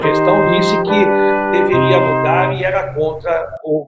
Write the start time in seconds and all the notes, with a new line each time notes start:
0.00 D#3 D#4 G4 C5
0.46 F3
0.87 G3 D4 B4
1.70 C3 D#4 C5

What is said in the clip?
gestão, disse que deveria mudar e era contra o